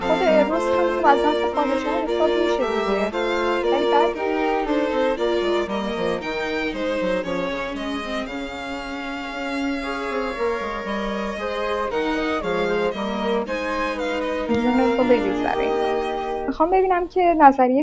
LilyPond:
<<
  \new Staff \with { instrumentName = "violin" } { \time 4/4 \tempo 4 = 116 f''4 c''4 d''4 c''4 | d''4 e''4 f''4 d''4 | ais'4 c''4 d''4 dis''4 | g''4 c''4 cis''4 dis''4 |
f''1~ | f''4 dis''2 fis''4 | f''4 dis''4 gis''4 f''8 dis''8 | f''4.~ f''16 dis''2~ dis''16 | }
  \new Staff \with { instrumentName = "flute" } { \time 4/4 a'8 ais'8 c''4 ais'4. a'8 | ais'2 c''4 ais'4 | g'4 a'4 ais'2~ | ais'4 gis'2.~ |
gis'2. cis''4~ | cis''2 c''4 ais'8 dis''8 | cis''8 c''8 ais'4 c''4 b'4 | ais'4. gis'8 g'2 | }
  \new Staff \with { instrumentName = "viola" } { \time 4/4 c'4 f'2 dis'4 | f'4 g'4 f'2 | dis'2 f'4 ais4 | dis'2 cis'4. c'8 |
cis'2. gis'4 | ais'2 gis'4 dis'4 | gis4 ais4 dis'2~ | dis'8 c'8 d'4 ais2 | }
  \new Staff \with { instrumentName = "bassoon" } { \time 4/4 f8 g8 a4 ais4 c'4 | ais4 a8 g8 a4 ais4 | dis'4 d'8 c'8 ais8 gis8 g8 f8 | dis4 gis8 fis8 f8 cis8 gis4 |
cis2 cis'4. c'8 | ais8 gis8 g4 gis4 dis4 | f4 g4 gis2 | ais4 ais,4 dis2 | }
>>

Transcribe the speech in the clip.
خود اروس هم خب از نسل پادشاه حساب میشه دیگه. ولی بعد جون تو بویز برای این را می‌خوام ببینم که نظریه